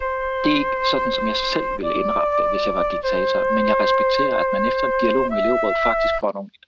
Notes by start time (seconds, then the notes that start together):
0.00 C5
1.82 D5
3.02 C5
5.29 E5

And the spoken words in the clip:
det er ikke sådan, som jeg selv ville indrette det, hvis jeg var diktator, men jeg respekterer, at man efter en dialog med elevrådet faktisk får nogle